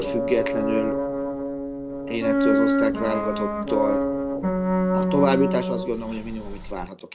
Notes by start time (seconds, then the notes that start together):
0.00 C#3
2.19 C#4
2.93 G#3
3.65 C#3
4.42 F#3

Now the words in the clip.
függetlenül én ettől az oszták válogatottól a továbbjutás azt gondolom, hogy a minimum, amit várhatok